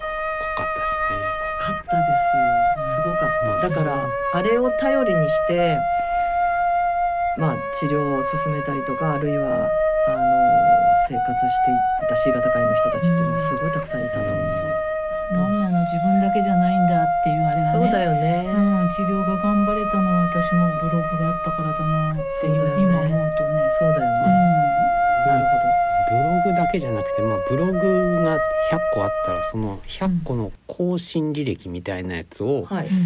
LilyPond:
\new Staff \with { instrumentName = "flute" } { \time 4/4 \tempo 4 = 65 dis''2 f''4 dis''4 | cis''4 dis''4 f''2 | cis''2 dis''4 f''4 | fis''4 dis''4 cis''4 dis''4~ |
dis''4 f''2. | dis''1 | cis''4 dis''4 f''2~ | f''4 cis''4 dis''2 | }